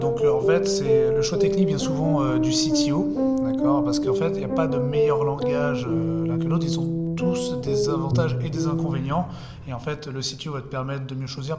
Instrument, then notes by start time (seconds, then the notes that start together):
tuba
0.00 A#3
0.18 A3
0.41 G3
0.84 A3
1.33 G3
1.80 C4
2.02 D4
2.24 D#4
2.69 D4
3.15 C4
3.58 D4
4.03 G3
4.48 C4
4.69 B3
4.91 A3
5.40 B3
5.85 E3
7.19 B3
7.65 G#3
7.87 E3
8.10 B2
8.53 E3